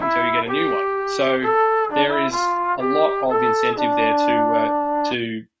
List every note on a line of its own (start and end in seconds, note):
0.00 0.46 E4
0.48 1.42 G4
1.42 1.89 A4
1.90 2.09 D4
2.09 2.32 E4
2.32 2.79 F4
2.79 3.26 G4
3.30 3.76 A4
3.76 5.15 D4